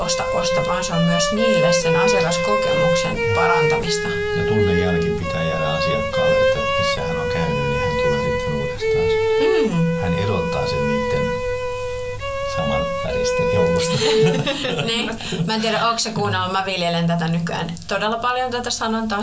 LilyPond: \new Staff \with { instrumentName = "violin" } { \time 4/4 \tempo 4 = 133 c''2 d''4 c''4 | b'4 c''2 ais'4~ | ais'8 gis'2. cis''8~ | cis''4. c''4 cis''4 b'8~ |
b'2.~ b'8 a'8~ | a'4. b'2~ b'8~ | b'2. cis''4~ | cis''4 b'2 a'4 | }